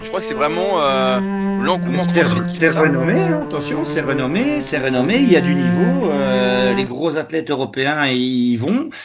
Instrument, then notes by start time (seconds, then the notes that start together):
cello
0.00 A3
0.86 G3
1.71 F3
2.58 E3
3.42 D3
4.27 C3
5.14 F3
6.04 G3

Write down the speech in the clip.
Tu crois que c'est vraiment L'engouement C'est renommé, hein, attention, c'est renommé, c'est renommé. Il y a du niveau. Euh, les gros athlètes européens y vont.